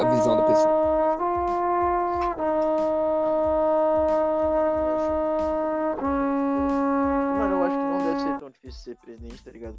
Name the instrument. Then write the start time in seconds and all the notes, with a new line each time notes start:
trombone
0.00 D#4
1.18 F4
2.37 D#4
5.99 C#4